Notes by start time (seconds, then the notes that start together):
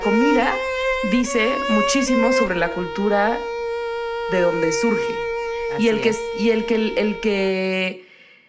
0.01 A#4
0.40 C5
1.24 C#5
2.06 C5
2.50 A#4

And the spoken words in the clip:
comida dice muchísimo sobre la cultura de donde surge. Así y el que, y el que, el que